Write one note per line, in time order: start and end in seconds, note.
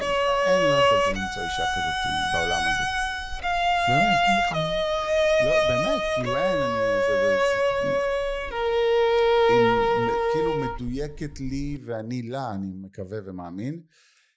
0.00 1.13 C#5
1.15 3.42 F#5
3.42 4.53 F5
4.53 6.23 D#5
6.25 8.50 C#5
8.50 10.77 A#4